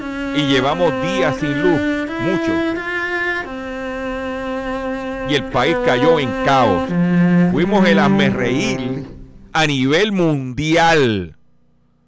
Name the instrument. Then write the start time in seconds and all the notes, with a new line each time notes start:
cello
0.00 C#4
0.69 C4
1.39 D4
2.07 E4
2.76 F4
3.44 C4
5.54 B3
6.21 C4
6.88 F3
7.63 G3
8.33 C3